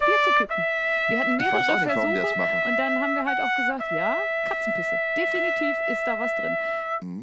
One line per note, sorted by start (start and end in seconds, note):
0.00 0.47 D5
0.49 1.39 E5
1.39 1.86 F#5
1.88 3.26 E5
3.26 3.72 F#5
3.79 7.03 E5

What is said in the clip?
Bier zu kippen. Wir hatten mehrere nicht, Versuche und dann haben wir halt auch gesagt, ja, Katzenpisse. Definitiv ist da was drin. Mhm.